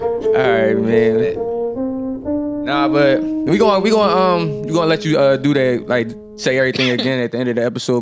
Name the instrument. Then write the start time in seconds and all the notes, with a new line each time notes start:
tuba
0.00 A#3
0.22 A3
0.43 G3
0.89 A3
1.35 A#3
1.75 C4
2.24 D4
2.69 D#4
3.57 G3
4.01 G#3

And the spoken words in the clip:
All right, man. that, man. Nah, but we going we going um we gonna let you uh do that like say everything again at the end of the episode.